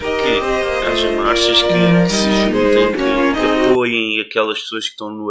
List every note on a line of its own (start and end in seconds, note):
0.00 0.21 D#4
0.00 0.83 G4
0.00 0.41 A#4
0.00 1.24 D#5
0.22 0.40 D4
0.40 0.61 C4
0.40 1.25 C5
0.61 0.82 A#3
0.83 1.25 A3
0.83 2.09 F4
1.24 1.69 A#3
1.24 2.51 A#4
1.24 2.08 D5
1.69 2.09 F3
2.09 2.51 G3
2.09 2.94 D#4
2.09 2.52 D#5
2.51 2.93 G#3
2.51 2.93 G#4
2.51 2.95 C5
2.95 3.37 A#3
2.95 3.36 C#4
2.95 3.15 F#4
2.95 3.33 C#5
3.15 3.33 F4
3.33 3.75 C4
3.33 3.75 D#4
3.33 3.56 G#4
3.33 3.75 D#5
3.56 3.75 F#4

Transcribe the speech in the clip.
que haja marchas que, que se juntem, que, que apoiem aquelas pessoas que estão no